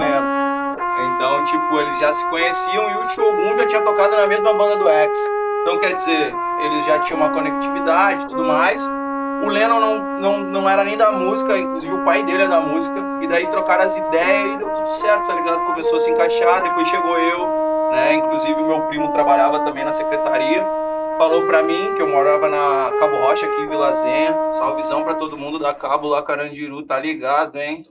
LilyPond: \new Staff \with { instrumentName = "trombone" } { \time 4/4 \tempo 4 = 76 cis'4 f'2 fis'4 | gis'2.~ gis'8 fis'8 | f'4 cis'4. c'8 cis'4~ | cis'2 c'4 cis'4~ |
cis'4 dis'4 cis'8 dis'8 f'4 | ais4 f'4 dis'2 | d'4 dis'2 g'4~ | g'4 gis'4 dis'2 | }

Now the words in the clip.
Leno. Então, tipo, eles já se conheciam e o Shogun já tinha tocado na mesma banda do Ex. Então, quer dizer, eles já tinham uma conectividade e tudo mais. O Lennon não, não, não era nem da música, inclusive o pai dele é da música. E daí trocaram as ideias e deu tudo certo, tá ligado? Começou a se encaixar, depois chegou eu, né? Inclusive o meu primo trabalhava também na secretaria. Falou pra mim que eu morava na Cabo Rocha, aqui em Vila Zenha. Salvezão pra todo mundo da Cabo lá, Carandiru, tá ligado, hein?